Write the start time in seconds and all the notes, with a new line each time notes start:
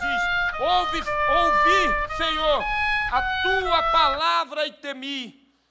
0.00 F5
0.52 D#5
1.05 D5
2.08 D#5
2.59 G#5
3.14 F#5
3.64 E5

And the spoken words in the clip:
diz: Ouve, ouvi, Senhor, a tua palavra e temi